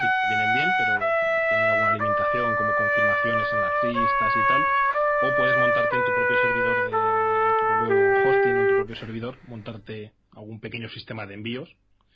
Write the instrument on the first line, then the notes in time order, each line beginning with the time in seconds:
trumpet
0.00 F#5
1.00 E5
1.99 D5
3.94 C#5
4.94 D5
5.91 B4
6.92 A4
7.89 G4